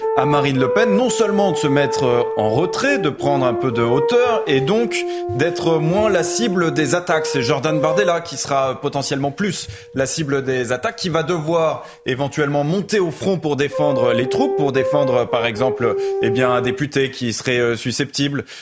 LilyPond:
\new Staff \with { instrumentName = "horn" } { \time 4/4 \tempo 4 = 114 a'4 b'4 a'2~ | a'4. g'8 f'4 ais'4 | a'8 g'8 f'2.~ | f'4. ais'4 c''4 ais'8~ |
ais'1~ | ais'1~ | ais'2 c''4 g'4 | c''4 ais'8 gis'8 g'2 | }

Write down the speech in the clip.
à Marine Le Pen non seulement de se mettre euh, en retrait, de prendre un peu de hauteur et donc d'être moins la cible des attaques. C'est Jordan Bardella qui sera potentiellement plus la cible des attaques, qui va devoir éventuellement monter au front pour défendre les troupes, pour défendre par exemple eh bien, un député qui serait euh, susceptible